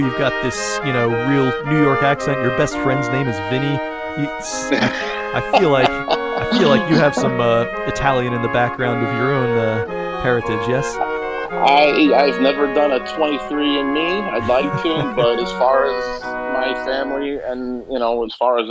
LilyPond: <<
  \new Staff \with { instrumentName = "trumpet" } { \time 4/4 \tempo 4 = 111 dis''4. f''8 g''4 f''4 | dis''4 f''4 g''4~ g''16 fis''8.~ | fis''16 gis''2 f''4 fis''8.~ | fis''16 gis''4 dis''2 cis''8.~ |
cis''16 f''4 fis''4 gis''4.~ gis''16~ | gis''16 fis''4 f''4 dis''4.~ dis''16~ | dis''4 cis''2. | fis''4 dis''4 b'2 | }
  \new Staff \with { instrumentName = "oboe" } { \time 4/4 ais'4 c''8 d''8 dis''4 d''4 | c''4 ais'2.~ | ais'16 gis'4 c''4 cis''4.~ cis''16~ | cis''2~ cis''16 c''4 gis'8.~ |
gis'16 cis''2 dis''4 cis''8 c''16~ | c''16 ais'8 c''8 cis''2~ cis''8.~ | cis''16 c''8. gis'2 ais'8 b'8 | cis''8 ais'8 b'4 fis'2 | }
  \new Staff \with { instrumentName = "trombone" } { \time 4/4 g'4 gis'4 ais'4. gis'8 | g'4 f'4 dis'2~ | dis'4~ dis'16 gis'2 cis'8 dis'16~ | dis'16 f'8 cis'8 ais'4 gis'8 fis'8 f'8.~ |
f'16 gis'4 ais'4 gis'8 fis'8 f'8.~ | f'16 fis'4 gis'4 ais'4 gis'8. | fis'4~ fis'16 f'4.~ f'16 fis'4~ | fis'2 dis'2 | }
  \new Staff \with { instrumentName = "bassoon" } { \time 4/4 dis'4 gis4 dis4 ais4 | c'4 d'4 dis'2~ | dis'16 c'4 gis4 cis'4 ais8.~ | ais16 f4 fis4 gis4 cis8.~ |
cis16 cis'4 ais4 f4 ais8.~ | ais16 dis4 f4 fis4 gis8.~ | gis4 cis2 fis8 gis8 | ais8 fis8 b4 b,2 | }
>>